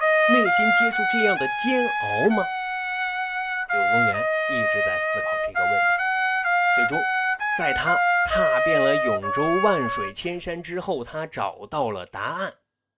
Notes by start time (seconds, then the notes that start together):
0.00 D#5
0.44 F5
0.91 F#5
1.36 G#5
2.30 F#5
3.68 F5
4.13 D#5
5.54 F5
5.98 F#5
6.44 F5
6.91 F#5
7.38 G#5
7.60 F#5
7.85 F5
8.30 D#5
9.22 C#5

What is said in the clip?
内心接受这样的煎熬吗？柳宗元一直在思考这个问题。最终，在他踏遍了永州万水千山之后，他找到了答案。